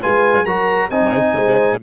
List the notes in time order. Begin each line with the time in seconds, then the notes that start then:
0.00 G#3 F4 B4 G#5
0.45 F#3 F#4 A#4 A#5
0.90 C4 D#4 D#5 G#5
1.34 G#3 C5